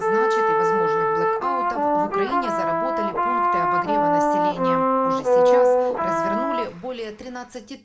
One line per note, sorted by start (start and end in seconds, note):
0.00 1.40 A4
1.40 1.74 F4
1.74 2.09 D4
2.11 2.29 G4
2.30 2.44 F4
2.44 3.13 E4
3.16 3.85 F4
3.85 4.55 D4
4.55 5.23 C4
5.23 5.93 B3
5.97 6.67 E4